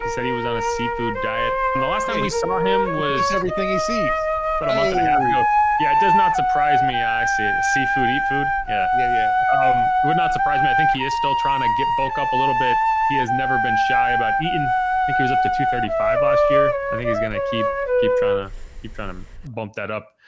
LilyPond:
\new Staff \with { instrumentName = "flute" } { \time 4/4 \tempo 4 = 104 ais'2 c''2 | ais'4 cis''4 dis''2 | e''8 fis''8 gis''4 a''4 fis''4 | g''2. fis''4~ |
fis''2 g''4 ais''4~ | ais''4 a''2 g''4~ | g''4 fis''2~ fis''8 e''8 | d''4 cis''8 d''16 e''16 cis''4 b'4 | }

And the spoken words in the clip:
He said he was on a seafood diet. And the last time yeah, we saw him was everything he sees. About a month oh. and a half oh. ago. Yeah, it does not surprise me. I see it. seafood, eat food. Yeah, yeah, yeah. Um, it would not surprise me. I think he is still trying to get bulk up a little bit. He has never been shy about eating. I think he was up to 235 last year. I think he's going to keep keep trying to keep trying to bump that up.